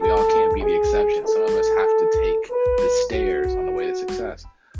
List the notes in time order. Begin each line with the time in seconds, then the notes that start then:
0.00 A4
0.61 G#4
1.24 A4
2.49 B4
3.11 F#4